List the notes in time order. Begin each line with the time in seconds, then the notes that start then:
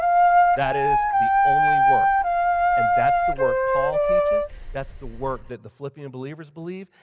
0.00 F5
0.59 G#5
1.12 G5
2.23 F5
3.37 C5
3.92 D5